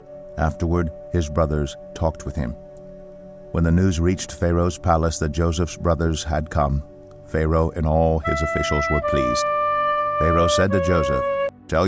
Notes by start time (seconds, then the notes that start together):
0.00 D5
8.22 E5
9.01 D5
10.67 C#5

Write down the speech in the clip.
Afterward, his brothers talked with him. When the news reached Pharaoh's palace that Joseph's brothers had come, Pharaoh and all his officials were pleased. Pharaoh said to Joseph, Tell